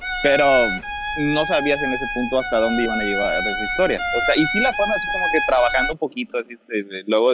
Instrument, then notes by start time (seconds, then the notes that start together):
violin
0.00 F#5
0.82 G#5
2.38 F#5
3.98 F5
4.36 F#5
4.72 G#5
5.56 F#5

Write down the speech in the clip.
Pero no sabías en ese punto hasta dónde iban a llevar esa historia. O sea, y sí la forma así como que trabajando un poquito, así, este, luego